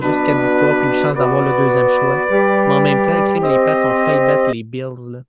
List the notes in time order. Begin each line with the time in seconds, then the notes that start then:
0.00 B2 D4 F#4 B4
1.14 B3 F#4 B4 D5
2.27 G3 G4
3.41 C4 C5 D#5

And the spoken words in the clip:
juste quatre victoires puis une chance d'avoir le deuxième choix. Mais en même temps, crime, les Pats ont failli battre les Bills.